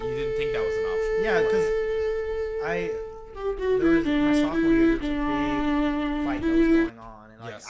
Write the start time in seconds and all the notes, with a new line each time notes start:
0.00 A4
3.34 G4
3.58 F#4
3.81 E4
4.04 D4
4.52 E4
5.00 D4
6.41 E4